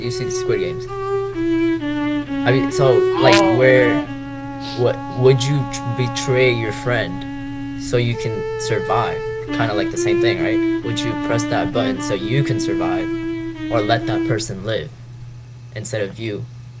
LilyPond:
\new Staff \with { instrumentName = "viola" } { \time 4/4 \tempo 4 = 133 fis'2 g'4 e'4 | d'4 cis'4 fis'4 e'4 | d'4 cis'2.~ | cis'1~ |
cis'2 a'2~ | a'4 d'8 e'8 f'4 e'4 | d'2 c'8 d'8 e'4~ | e'2 dis'4 e'4 | }